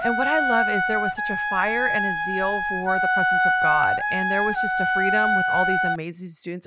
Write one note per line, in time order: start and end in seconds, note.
0.00 1.13 F#5
1.15 2.85 G#5
2.85 3.98 F#5
3.98 4.55 G#5
4.55 5.96 F#5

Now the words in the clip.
And what I love is there was such a fire and a zeal for the presence of God. And there was just a freedom with all these amazing students.